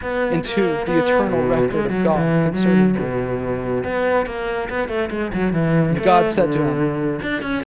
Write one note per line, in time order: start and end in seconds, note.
0.02 0.44 B3
0.45 0.86 A#3
0.86 1.27 B3
1.27 1.70 B2
1.70 1.89 G#3
1.89 2.10 F#3
2.16 2.52 E3
2.52 2.95 F#3
2.99 3.83 B2
3.83 4.26 B3
4.26 4.68 A#3
4.69 4.88 B3
4.88 5.09 A3
5.10 5.31 G#3
5.33 5.52 F#3
5.52 5.95 E3
5.98 6.35 A3
6.35 7.20 D3
7.21 7.42 D4
7.42 7.63 C#4